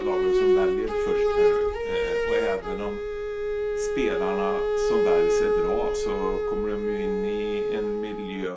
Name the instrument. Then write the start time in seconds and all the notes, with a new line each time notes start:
viola
0.00 F#4
0.88 G#4
1.74 A#4
2.62 G#4